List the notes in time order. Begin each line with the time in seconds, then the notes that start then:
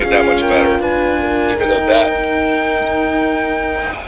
0.00 C#4 F4 G#4 F5
0.40 A#4 G5
0.79 D4 B4 G#5
1.19 A#4
1.58 D#4 G5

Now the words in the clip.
it that much better. Even though that. Uh,